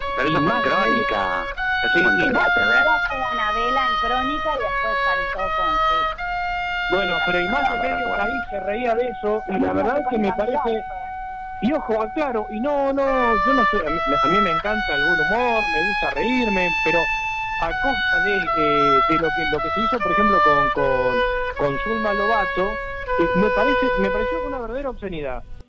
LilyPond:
\new Staff \with { instrumentName = "oboe" } { \time 4/4 \tempo 4 = 78 cis''2 fis''4 f''4 | dis''2 cis''4 dis''4 | f''2. fis''4~ | fis''1~ |
fis''4 d''4 e''4 fis''4 | gis''4 a''2 fis''4 | e''4 fis''8 e''8 d''4 b'4 | cis''2 b'2 | }